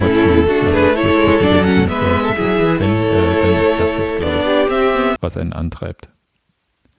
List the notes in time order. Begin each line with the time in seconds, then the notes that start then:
0.00 A2 C#4 E4 A4
0.46 A3 D4 F#4
0.71 G#4 B4
0.95 E4 A4 C#5
1.15 G#3
1.41 F#3 D4 D5
1.62 C#4 F#5
1.87 G#3 B3 B4 E5
2.23 A4
2.35 F#3 E4 G#4
2.58 E3
2.80 A3 A4 C#5
4.22 B3 D4 D5
4.44 G4
4.67 C4 E5
4.94 B3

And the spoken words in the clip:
was fühlen. Also das passiert ja sicher nicht so häufig, aber wenn, äh, dann ist das es, glaube ich, was einen antreibt.